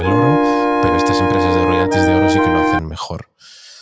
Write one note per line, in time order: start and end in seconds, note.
0.00 1.89 F4
0.00 2.77 A#4
0.00 1.86 G#5
0.07 1.91 D4
1.89 2.35 D#4
1.89 2.79 D#4
1.89 2.79 G5
2.37 2.79 F4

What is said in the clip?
el oro, pero estas empresas de royalties de oro sí que lo hacen mejor.